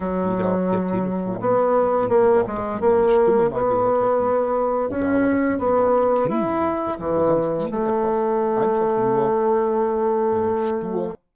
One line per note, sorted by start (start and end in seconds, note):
0.00 1.40 F#3
1.40 2.08 B3
2.08 2.43 A#3
2.46 2.80 G#3
2.80 3.50 A#3
3.53 4.89 B3
4.89 5.58 C#4
5.58 6.28 B3
6.28 6.98 E4
6.99 7.68 E3
7.70 11.15 A3